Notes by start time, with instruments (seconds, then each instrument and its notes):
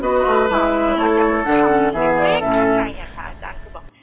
0.00 bassoon B3, clarinet F#4, oboe B4, flute D#5
0.25 bassoon A3
0.49 bassoon G#3, clarinet E4, flute E5
0.95 bassoon A3, oboe A4, flute C#5
1.44 bassoon D3, clarinet D4, flute F#5
1.67 clarinet C#4
1.92 bassoon E3, clarinet B3, oboe G#4, flute E5
2.18 flute D5
2.39 bassoon A2, clarinet C#4, oboe A4, flute E5